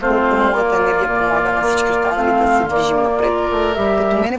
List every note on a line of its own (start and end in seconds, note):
0.00 0.52 A3
0.00 0.53 C4
0.00 3.22 F4
0.00 0.53 C5
0.52 1.05 A#3
0.52 2.14 A#3
0.52 2.14 D5
1.05 1.59 A#2
1.61 2.14 A#3
2.14 2.68 A3
2.14 2.66 C4
2.14 2.68 F5
2.66 3.19 A#3
2.66 3.49 A#3
2.66 3.74 D5
3.19 3.73 F4
3.19 4.27 A#4
3.51 3.76 A3
3.74 4.27 G3
3.74 4.27 G4
3.74 4.27 E5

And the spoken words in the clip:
колко моята енергия помага на всички останали да се движим напред. Като мене